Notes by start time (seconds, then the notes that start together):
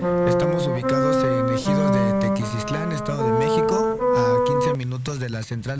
0.00 F3
0.81 C4
1.64 G3
2.39 G#3
3.17 A3
3.98 B3